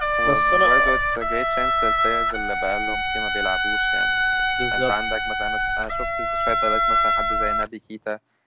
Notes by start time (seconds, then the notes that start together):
0.00 D5
1.20 E5
2.33 F#5
5.88 E5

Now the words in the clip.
بس أنا- وبرضه it's a great chance للبلايرز اللي بقالهم كتير ما بيلعبوش يعني انت بالظبط. عندك مثلا انا انا شفت شويه هايلايتس مثلا حد زي نبي كيتا